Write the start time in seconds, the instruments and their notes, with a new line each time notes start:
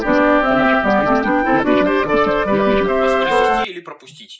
0.00 bassoon B3, clarinet D4, oboe G4, flute D5
0.40 bassoon C4, clarinet C4, flute E5
0.83 bassoon G3, clarinet B3, flute D5
1.04 bassoon A3, clarinet C4
1.21 bassoon B3, clarinet D4, flute G5
1.42 bassoon C4, clarinet E4, oboe A4
1.62 bassoon D4, clarinet F#4, oboe B4, flute D5
1.85 clarinet G4, oboe C5
2.05 bassoon D3, clarinet A4, oboe D5
2.26 oboe C5
2.44 bassoon G3, clarinet G4, oboe B4
2.86 bassoon C4, oboe C5, flute E5
3.25 bassoon B3, clarinet A4, flute F#5
3.47 bassoon A3